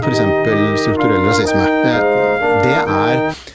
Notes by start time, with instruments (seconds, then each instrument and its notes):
0.00 tuba D#3, trombone D#4, horn G4, trumpet D#5
0.50 tuba D#4, trombone G4, horn A#4
0.96 tuba D4, trombone F4, trumpet F5
1.45 tuba D#4, trombone D#4, trumpet G5
1.92 tuba G#3, horn C5, trumpet F5
2.40 tuba A#3, trombone D4, horn A#4
2.84 tuba D#3, trumpet G5
2.92 trombone D#4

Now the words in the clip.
f.eks. strukturell rasisme, eh, det er